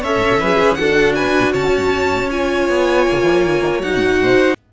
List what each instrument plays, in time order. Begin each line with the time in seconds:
0.00 cello C#4, viola A4, violin C#5 E5
0.39 viola G#4, violin B4
0.74 cello D4, viola F#4, violin A4 F#5
1.14 violin B4 G#5
1.52 cello C#4, violin C#5 A5
2.30 viola F4, violin G#5
2.69 cello B3
3.06 cello A#3
3.81 cello D#4, viola F#4, violin F#5
4.22 violin C5